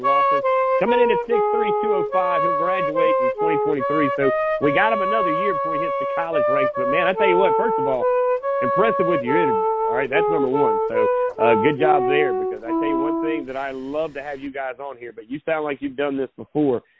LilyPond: \new Staff \with { instrumentName = "saxophone" } { \time 4/4 \tempo 4 = 143 cis''4 c''4 ais'4 gis'4~ | gis'4 cis''2 c''4 | gis'4 cis''4 dis''4 cis''4~ | cis''2. d''4 |
cis''4 a'2 b'4 | cis''2 a'2 | gis'4 a'4 b'4 a'4 | fis'2 e'2 | }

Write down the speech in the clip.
Loftis. Coming in at 6'3", 205. He'll graduate in 2023. So we got him another year before he hits the college ranks. But, man, I tell you what, first of all, impressive with your interview. All right, that's number one. So uh, good job there because I tell you one thing that I love to have you guys on here, but you sound like you've done this before.